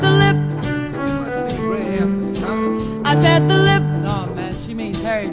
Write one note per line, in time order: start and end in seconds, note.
0.00 0.61 D3
0.63 0.94 D4
0.96 1.26 C#4
1.26 1.56 B3
1.57 1.83 A3
1.83 2.44 G3
2.45 3.06 A3
3.06 4.28 D3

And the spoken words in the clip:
the lip. You must be Ray Anthony, huh? I said the lip. No, man, she means Harry